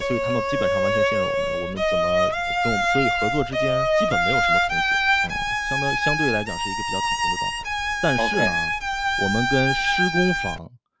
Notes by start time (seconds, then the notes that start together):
0.00 C#5
1.76 D#5
2.32 F5
3.52 D#5
4.10 F5
4.69 G5
5.29 G#5
6.45 A#5
7.65 G#5
8.80 G5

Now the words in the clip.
所以他们基本上完全信任我们，我们怎么跟我们，所以合作之间基本没有什么冲突，嗯，相当相对来讲是一个比较躺平的状态。但是呢，我们跟施工方